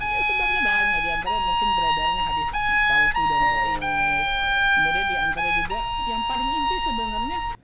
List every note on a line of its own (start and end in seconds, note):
0.00 1.26 G#5
1.26 2.52 A#5
2.53 3.14 G#5
3.14 3.77 A#5
3.81 5.36 G5
5.36 5.68 G#5
5.69 7.55 A#5